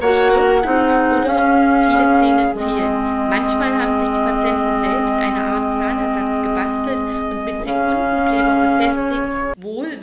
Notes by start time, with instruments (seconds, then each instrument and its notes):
0.00 bassoon A#3, clarinet F#4, oboe C#5, flute F#5
0.33 oboe A#4
0.61 bassoon C4, clarinet D#4, oboe G#4
1.26 bassoon C#4, clarinet C#4, flute F5
1.91 bassoon C#3
2.53 bassoon G#3, clarinet C4, flute D#5
7.63 bassoon C#3, clarinet C#4, flute F5
8.95 flute C#5